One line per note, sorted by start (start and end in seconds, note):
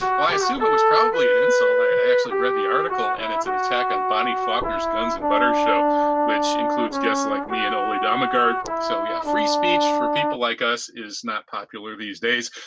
0.00 0.29 F#4
0.31 0.41 G4
0.41 0.55 F#4
0.60 1.12 A4
1.12 2.28 B4
2.30 2.88 G4
2.89 3.18 F#4
3.18 3.46 E4
3.46 4.61 F#4
4.63 5.20 E4
5.20 6.90 D4
6.90 7.48 C#4
7.49 8.65 F#4
8.67 9.24 E4
9.24 10.36 D4